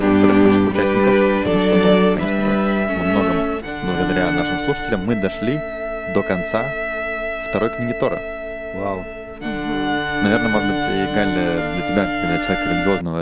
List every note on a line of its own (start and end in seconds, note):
0.00 0.70 G2
0.00 0.73 B3
0.00 0.71 D4
0.00 0.73 G4
0.70 1.42 G3
0.70 2.87 D4
0.70 1.44 G4
0.70 1.44 B4
1.44 2.18 F#3
1.44 2.17 A4
1.44 2.17 D5
2.18 2.89 G3
2.18 2.87 B4
2.18 3.62 E5
2.87 3.61 A3
2.87 3.59 C#4
2.87 12.99 A4
3.62 5.07 D3
3.62 5.06 D4
3.62 5.06 F#5
5.06 9.41 A3
5.06 9.40 C#4
5.06 9.40 E5
9.40 12.27 D3
9.40 13.01 D4
9.40 11.56 F#5
11.56 13.01 F5
12.27 13.00 D4